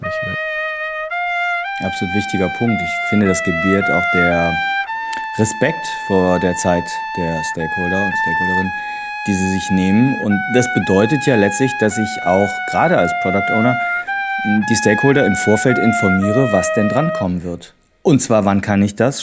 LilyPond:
\new Staff \with { instrumentName = "trumpet" } { \time 4/4 \tempo 4 = 111 dis''2 f''4 g''4~ | g''4 f''4 e''4 f''4 | g''4 a''2.~ | a''2 gis''4 a''4 |
gis''2. fis''4 | gis''2 fis''2 | f''2 g''4 gis''4 | fis''4 f''4 dis''2 | }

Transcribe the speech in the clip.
nicht mehr. Absolut wichtiger Punkt. Ich finde, das gebiert auch der Respekt vor der Zeit der Stakeholder und Stakeholderinnen, die sie sich nehmen. Und das bedeutet ja letztlich, dass ich auch gerade als Product Owner hm, die Stakeholder im Vorfeld informiere, was denn drankommen wird. Und zwar, wann kann ich das?